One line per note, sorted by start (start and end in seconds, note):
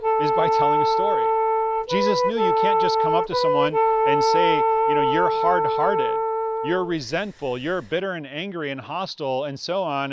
0.00 1.86 A4
1.87 2.33 B4
2.34 3.27 A4
3.30 3.71 B4
3.71 6.96 A4